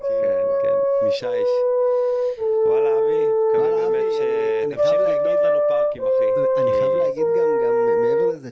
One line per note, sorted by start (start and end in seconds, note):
0.00 1.20 C#5
1.21 2.37 B4
2.37 4.76 A4
4.76 5.96 D5
5.98 7.17 C5
7.17 8.36 A#4